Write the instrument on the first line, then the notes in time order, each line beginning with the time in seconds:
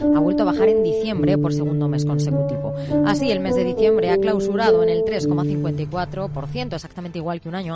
tuba
0.00 D4
0.56 A3
1.15 D3
2.30 C#4
2.90 D4
3.17 C#4
3.47 B3
3.76 A3
4.06 G3
4.62 A3
5.19 D3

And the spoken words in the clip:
ha vuelto a bajar en diciembre por segundo mes consecutivo. Así, el mes de diciembre ha clausurado en el 3,54%, exactamente igual que un año